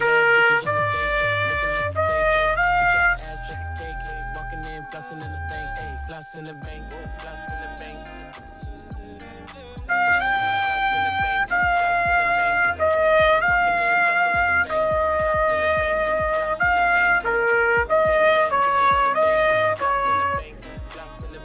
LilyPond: \new Staff \with { instrumentName = "trumpet" } { \time 4/4 \tempo 4 = 94 ais'4 d''2 dis''4 | f''4 g''2.~ | g''1~ | g''2.~ g''8 f''8 |
g''2 f''2 | dis''4 f''2 dis''4~ | dis''2 f''4 ais'4 | dis''4 cis''4 dis''4 cis''4 | }